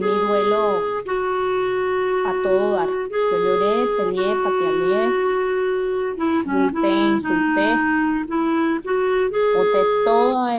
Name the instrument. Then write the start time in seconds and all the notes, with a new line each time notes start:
clarinet
0.00 G#4
1.05 F#4
3.10 G#4
4.14 F#4
6.17 E4
6.44 C#4
6.72 E4
7.21 D#4
8.28 E4
8.84 F#4
9.30 G#4